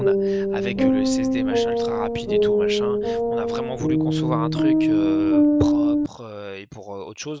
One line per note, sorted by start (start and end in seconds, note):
0.00 0.76 G3
0.77 1.50 C4
1.50 2.26 A#3
2.27 3.03 G#3
3.03 3.79 A#3
3.79 4.54 D#3
4.54 5.30 D#4
5.30 6.06 D4